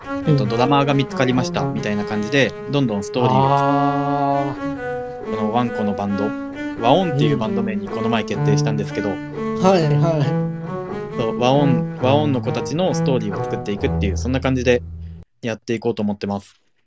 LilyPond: \new Staff \with { instrumentName = "double bass" } { \time 4/4 \tempo 4 = 135 cis'8 c'8 ais4 gis8 fis8 f8 cis8 | gis2.~ gis8. cis'16~ | cis'4.~ cis'16 d'8 cis'8 b4 a16~ | a8. b4 cis'4 d'8 cis'8 b16~ |
b16 a8 g4 a4 d4~ d16 | d'4 a4 d4 e4 | fis8 gis8 a4 e4 a,4 | dis4 e4 b,4 e,4 | }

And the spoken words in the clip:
えっと、うん。ドラマーが見つかりましたみたいな感じで、どんどんストーリーを、あこのワンコのバンド、和音っていうバンド名にこの前決定したんですけど、あ、はいはい。そう和音、和音の子たちのストーリーを作っていくっていう、そんな感じでやっていこうと思ってます。